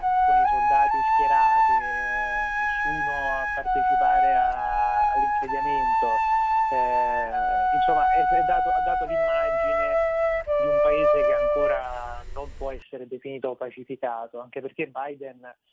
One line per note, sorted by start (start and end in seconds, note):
0.00 0.44 F#5
0.44 0.89 G#5
0.89 1.80 A5
1.80 3.62 G#5
3.62 4.53 F#5
4.54 5.45 G#5
5.47 7.28 A5
7.28 9.07 F#5
9.07 10.43 E5
10.46 11.82 D5